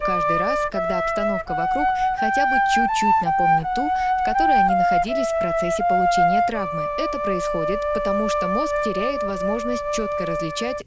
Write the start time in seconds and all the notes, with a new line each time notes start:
0.00 D5
0.72 E5
1.45 F#5
2.16 G5
2.87 A5
3.24 G5
3.61 F#5
4.34 G5
4.68 F5
5.07 E5
5.78 F5
6.53 D5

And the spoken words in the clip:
каждый раз, когда обстановка вокруг хотя бы чуть-чуть напомнит ту, в которой они находились в процессе получения травмы. Это происходит происходит, потому что мозг теряет возможность четко различать,